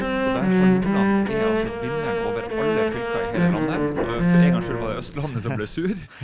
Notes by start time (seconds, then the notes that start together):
0.00 C4
0.40 F#3
0.84 G3
1.27 A3
1.66 A#3
2.50 A3
2.92 A#3
3.36 F3
3.52 D#3
3.75 D3
4.02 A#2
4.18 F3
4.59 A#2